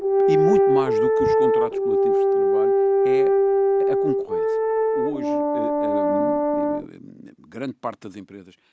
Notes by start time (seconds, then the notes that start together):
0.00 G4
0.84 A4
1.71 G4
4.27 A4
5.12 D4